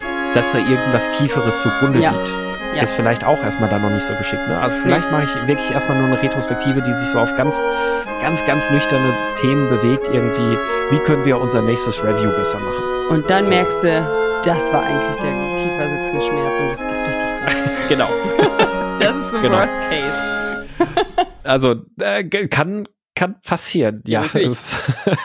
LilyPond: <<
  \new Staff \with { instrumentName = "oboe" } { \time 4/4 \tempo 4 = 93 cis''4 dis''4 f''4 dis''4~ | dis''4 f''2~ f''8 dis''8~ | dis''8 gis''4. fis''8 f''4 g''8~ | g''8 gis''2 dis''4 e''8~ |
e''4. dis''4 e''4 dis''8~ | dis''8 e''4 f''4 g''4 gis''8~ | gis''4. g''8 gis''4 f''4~ | f''4 dis''2 f''4 | }
  \new Staff \with { instrumentName = "oboe" } { \time 4/4 gis'2 cis''4 ais'4 | gis'1~ | gis'2.~ gis'8 ais'8~ | ais'8 c''2. cis''8~ |
cis''4. b'2~ b'8~ | b'4. c''2~ c''8~ | c''4 cis''4 gis'2 | ais'2 gis'2 | }
  \new Staff \with { instrumentName = "horn" } { \time 4/4 f'4 dis'4 cis'2 | c'4 cis'2.~ | cis'8 dis'2 cis'4.~ | cis'8 dis'2 gis'4.~ |
gis'8 fis'2 gis'4 fis'8~ | fis'8 gis'4 a'4 e'4 f'8~ | f'2 dis'4 cis'4~ | cis'2 c'4 gis4 | }
  \new Staff \with { instrumentName = "bassoon" } { \time 4/4 cis'4 c'4 ais8 gis8 fis4 | gis4 cis2 cis'4~ | cis'8 c'2 cis'4 ais8~ | ais8 gis2. cis'8~ |
cis'8 ais4 b4 e4 b8~ | b8 e4 a4 ais8 a8 g8 | f4 ais4 c'4 cis'8 c'8 | ais8 gis8 fis4 gis4 cis4 | }
>>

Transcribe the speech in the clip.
dass da irgendwas Tieferes zugrunde ja. liegt ja. ist vielleicht auch erstmal da noch nicht so geschickt. Ne? Also vielleicht nee. mache ich wirklich erstmal nur eine Retrospektive, die sich so auf ganz, ganz, ganz nüchterne Themen bewegt. Irgendwie, wie können wir unser nächstes Review besser machen? Und dann so. merkst du, das war eigentlich der tiefer sitzende Schmerz und es geht richtig rund. genau. das ist so genau. Worst Case. also äh, kann kann passieren, ja, ja